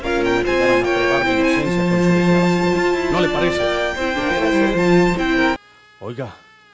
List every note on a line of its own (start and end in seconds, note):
0.00 0.40 C#4
0.00 1.24 F4
0.00 0.43 A#4
0.00 0.23 F5
0.24 0.44 G5
0.43 0.80 C4
0.43 0.83 C5
0.43 0.84 G#5
0.80 1.21 A#3
0.80 1.24 C#5
0.80 1.43 G5
1.24 1.65 C4
1.24 1.63 E4
1.24 3.13 C5
1.43 1.63 G#5
1.63 2.75 F3
1.63 3.95 F4
1.63 3.56 A5
2.75 2.94 F4
2.94 3.14 E4
3.13 3.34 D4
3.13 3.94 D5
3.34 3.55 C4
3.55 3.95 A#3
3.55 4.76 G5
3.94 4.16 C4
3.94 4.15 E4
3.94 5.35 C5
4.15 4.36 A#3
4.15 4.35 D4
4.36 4.52 A3
4.36 4.74 E4
4.52 4.72 G3
4.74 5.14 F3
4.74 5.14 F4
4.74 5.17 A5
5.16 5.56 C4
5.16 5.56 E4
5.16 5.56 G5
5.36 5.56 A#4